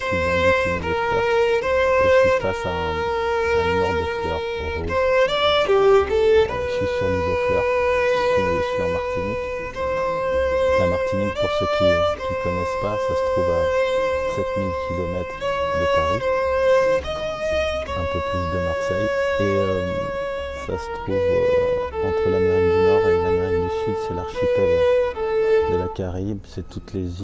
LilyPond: \new Staff \with { instrumentName = "violin" } { \time 4/4 \tempo 4 = 74 c''4 ais'4 c''4 ais'4~ | ais'2 c''8 d''8 g'8 a'8 | b'1 | c''2 d''4 c''4~ |
c''2. cis''4 | c''4 dis''4 cis''2~ | cis''4. ais'8 b'4 a'4~ | a'2 b'4 a'4 | }